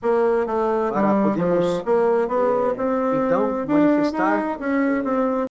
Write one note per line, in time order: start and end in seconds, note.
0.02 0.46 A#3
0.46 0.92 A3
0.93 1.37 G3
1.37 1.83 F3
1.85 2.28 A#3
2.28 2.73 B3
2.77 3.67 C4
3.67 4.12 D4
4.12 4.58 D#4
4.59 5.04 C#4
5.04 5.47 C4